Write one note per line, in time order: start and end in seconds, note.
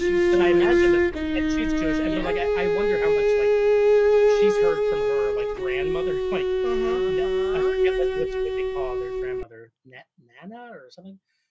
0.00 1.11 F4
1.14 2.23 D#4
2.23 5.56 G#4
5.57 9.43 F#4